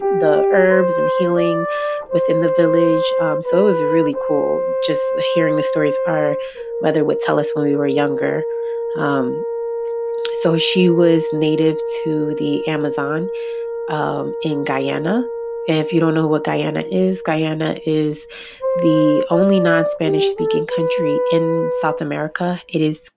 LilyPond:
\new Staff \with { instrumentName = "horn" } { \time 4/4 \tempo 4 = 87 g'4 c''4 d''4 c''4~ | c''4 b'4 c''2~ | c''4. ais'2~ ais'8~ | ais'1~ |
ais'1~ | ais'1~ | ais'2. c''4 | d''4 g'8 a'8 b'2 | }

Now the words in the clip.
the herbs and healing within the village. Um, so it was really cool just hearing the stories our mother would tell us when we were younger. Um, so she was native to the Amazon um, in Guyana. If you don't know what Guyana is, Guyana is the only non Spanish speaking country in South America. It is